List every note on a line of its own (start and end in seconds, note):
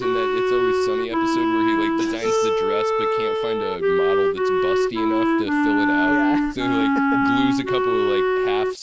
0.00 1.09 F#4
1.09 2.18 E4
2.20 3.79 A4
3.79 4.34 G4
4.34 4.88 F#4
4.91 5.44 E4
5.44 6.53 D4
6.56 7.63 C#4
7.63 8.72 F#4